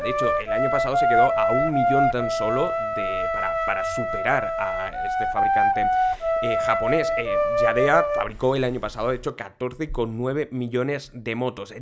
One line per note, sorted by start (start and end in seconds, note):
0.00 0.42 D5
0.46 0.88 E5
0.92 1.28 F5
1.28 1.70 E5
1.71 2.13 F5
2.17 4.92 E5
4.92 5.34 F#5
5.34 5.72 G5
5.72 6.15 F#5
6.20 7.24 E5
7.24 8.30 D5